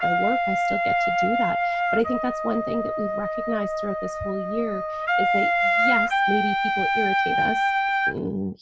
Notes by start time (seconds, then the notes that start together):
0.00 F5
2.03 D#5
5.07 F5
6.10 G5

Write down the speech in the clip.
my work, I still get to do that. But I think that's one thing that we've recognized throughout this whole year is that, yes, maybe people irritate us mm,